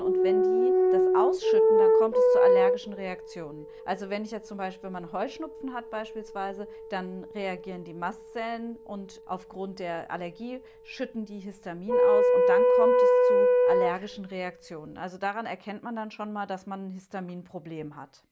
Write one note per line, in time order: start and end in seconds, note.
0.00 1.40 F#4
1.41 2.11 A4
2.12 2.81 B4
2.81 11.88 A4
11.88 13.97 B4